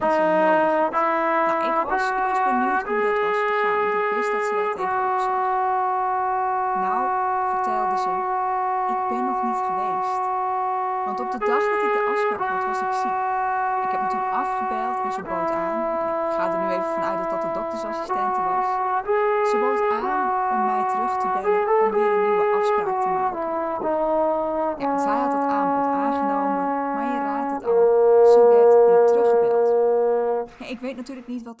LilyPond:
\new Staff \with { instrumentName = "trombone" } { \time 4/4 \tempo 4 = 63 dis'4 e'4 fis'4 gis'4~ | gis'4 fis'2.~ | fis'1 | gis'4 fis'2. |
e'2. fis'4 | gis'4 fis'4. gis'16 a'16 gis'4 | fis'8 e'8 dis'4 cis'2~ | cis'4 ais2. | }